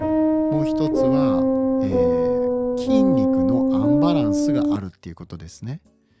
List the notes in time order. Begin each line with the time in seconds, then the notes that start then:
0.00 D#4
0.94 C4
1.91 B3
2.86 C4
3.81 D4